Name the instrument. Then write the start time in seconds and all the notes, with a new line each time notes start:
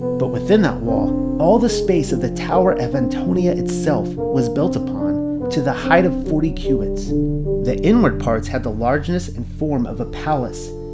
tuba
0.00 B3
0.86 C4
1.66 G#3
1.85 G3
2.09 F3
2.52 A#3
2.91 C4
3.34 F3
4.17 A#3
4.59 C4
4.98 D4
5.40 B3
5.83 C4
6.24 F#3
6.63 G3
7.08 D3
7.44 G3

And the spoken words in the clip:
But within that wall, all the space of the tower of Antonia itself was built upon, to the height of forty cubits. The inward parts had the largeness and form of a palace,